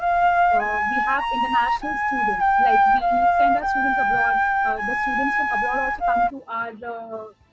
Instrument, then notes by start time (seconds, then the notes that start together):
flute
0.00 F5
0.59 G#5
1.17 A#5
1.81 G#5
2.39 G5
3.00 F5
3.61 G5
4.76 G#5
5.99 F5